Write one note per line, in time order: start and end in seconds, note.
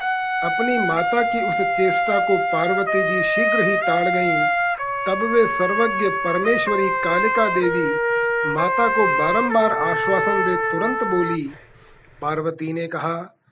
0.00 0.95 F#5
0.96 2.86 F5
2.86 3.81 D#5
3.81 4.77 F5
4.78 6.44 C#5
6.44 6.66 D#5
6.66 7.61 C5
7.61 8.57 A#4
8.57 9.49 C5
9.49 11.40 A4